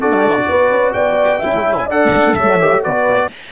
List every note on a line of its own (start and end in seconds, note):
0.00 0.48 D4
0.00 1.42 F#4
0.00 0.45 A4
0.00 0.93 D5
0.48 0.70 B3
0.48 0.93 B4
0.70 0.94 C#4
0.93 1.42 B3
0.93 1.39 D5
0.93 1.75 G5
1.39 1.89 C#4
1.39 1.90 E4
1.39 1.86 E5
1.76 1.88 G#5
1.86 2.37 D4
1.86 2.60 A4
1.86 2.33 D5
1.86 2.34 F#5
2.34 2.85 A3
2.34 2.83 C#5
2.34 2.81 E5
2.60 2.84 G4
2.83 3.28 B3
2.83 3.28 F#4
2.83 3.28 B4
2.83 3.28 D5